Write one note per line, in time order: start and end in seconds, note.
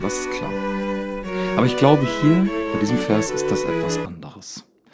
0.00 0.41 B3
0.00 1.22 D4
0.00 0.41 F#4
0.00 1.23 B4
0.42 1.23 G3
0.42 1.24 B4
1.22 1.64 F#3
1.22 2.04 F#4
1.22 1.60 A#4
1.22 1.64 C#5
1.60 2.04 B3
1.60 2.42 B4
1.60 2.00 D5
2.00 2.45 G#3
2.00 2.86 E4
2.00 2.41 E5
2.45 2.66 A3
2.45 3.66 A4
2.45 2.86 C#5
2.66 2.86 G#3
2.86 3.07 F#3
2.86 3.07 D4
2.86 3.09 D5
3.07 3.25 E3
3.07 3.26 E4
3.07 3.28 C#5
3.25 3.66 D3
3.25 3.67 F#4
3.25 4.05 B4
3.66 4.05 E3
3.66 3.86 E4
3.66 4.05 G#4
3.86 4.05 D4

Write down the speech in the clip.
das ist klar. Aber ich glaube, hier bei diesem Vers ist das etwas anderes.